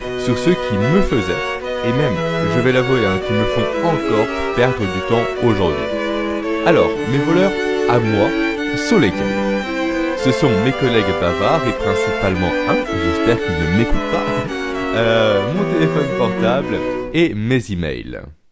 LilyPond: <<
  \new Staff \with { instrumentName = "violin" } { \time 4/4 \tempo 4 = 112 dis''4. e''8 fis''4 dis''4 | e''4 fis''4 d''4 e''4~ | e''4 fis''8 e''8 d''2 | cis''4 fis''2 g''4 |
fis''4 g''2 f''4~ | f''4 e''4 f''4 g''4 | e''4 fis''4 e''4 fis''8 e''8 | d''4 cis''2 b'4 | }
  \new Staff \with { instrumentName = "violin" } { \time 4/4 b'2 cis''4 b'4~ | b'4 cis''4 b'4. gis'8 | ais'8 b'8 cis''4 b'2 | a'1~ |
a'4 b'4 c''2 | d''4 c''2 b'4 | a'2 b'4 fis'4~ | fis'4 g'4 fis'8 e'8 dis'4 | }
  \new Staff \with { instrumentName = "viola" } { \time 4/4 fis'1 | gis'4 fis'2 e'4 | g'4 fis'2 e'4~ | e'4 d'4 fis'4 e'4 |
d'2 e'4 a'4 | g'2 a'4 d'4 | e'4 d'2 cis'4 | b2 ais4 fis4 | }
  \new Staff \with { instrumentName = "cello" } { \time 4/4 b,4 b4 ais4 b4 | e4 ais4 b8 a8 gis8 cis'8~ | cis'8 b8 ais4 b8 a8 gis4 | a4 d4 d'4 cis'4 |
d'4 g4 c'8 b8 a4 | b4 c'4 a4 b4 | cis'4 d'4 gis4 ais4 | b4 e4 fis4 b,4 | }
>>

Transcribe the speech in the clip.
sur ceux qui me faisaient, et même, je vais l'avouer, hein, qui me font encore perdre du temps aujourd'hui. Alors, mes voleurs à moi sont lesquels? Ce sont mes collègues bavards et principalement un, j'espère qu'il ne m'écoute pas, euh, mon téléphone portable et mes emails.